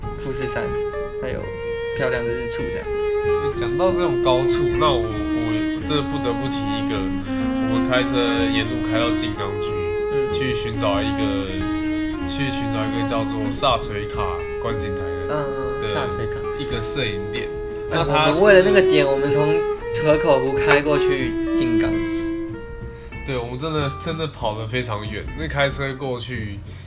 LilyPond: \new Staff \with { instrumentName = "viola" } { \time 4/4 \tempo 4 = 85 gis'2 ais'2 | gis'4 f'2~ f'16 dis'8.~ | dis'16 cis'2 c'4 cis'8.~ | cis'16 dis'4 gis'2 cis'8.~ |
cis'16 dis'4 cis'2 gis'8.~ | gis'1~ | gis'2 fis'4 gis'4 | ais'4 gis'8 fis'8 e'2 | }